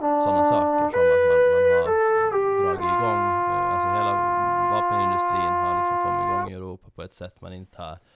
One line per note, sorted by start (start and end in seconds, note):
0.00 0.92 D4
0.92 1.85 B4
1.85 2.31 A4
2.31 2.77 G4
2.78 6.47 F4